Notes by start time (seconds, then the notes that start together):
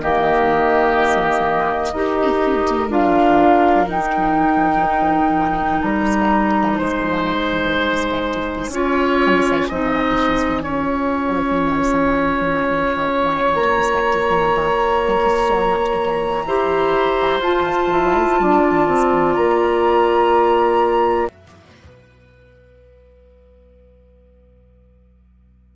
0.00 D#3 A#3 G4 D#5
1.92 D#4 G4 A#4
2.89 D4 F4 F5
3.87 D#4 G5
5.82 G3 A#5
6.77 G#3 C5 G#5
8.69 C#4 F4 C#5
9.68 C4 D#4 D#5
10.62 C#4 F4 C#5
13.54 A#3 A#5
16.45 E4 G4 C5
17.40 F4 A5
17.91 E4
18.41 D4 D5
18.87 C4
19.34 A#3 A#5